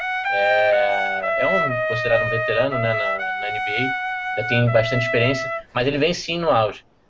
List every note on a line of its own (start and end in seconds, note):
0.00 0.24 F#5
0.24 0.72 G5
0.72 1.21 F#5
1.22 1.69 E5
1.69 2.67 D#5
2.70 3.18 E5
3.18 4.66 F#5
4.66 5.64 E5